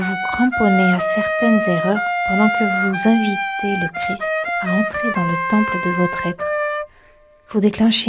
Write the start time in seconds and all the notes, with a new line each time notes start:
0.00 F#5
0.51 F5
0.97 D#5
1.94 F5
2.93 G5
3.93 F5
4.20 D#5
4.44 F5
4.65 D#5
4.93 D5
5.14 C5
6.38 D5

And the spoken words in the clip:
vous cramponnez à certaines erreurs pendant que vous invitez le Christ à entrer dans le temple de votre être, vous déclenchez